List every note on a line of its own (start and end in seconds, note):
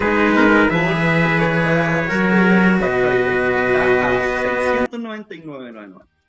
0.00 0.67 G#3
0.00 0.69 D#4
0.00 0.34 G#4
0.00 0.69 B4
0.36 0.70 A#4
0.69 2.09 E3
0.69 2.07 G#4
0.69 2.08 B4
0.69 1.38 E5
1.38 2.78 C#5
2.07 2.80 F#3
2.07 4.86 F#4
2.07 2.78 A#4
2.80 4.19 B2
2.80 4.86 B4
2.80 4.86 D#5
4.19 4.86 B3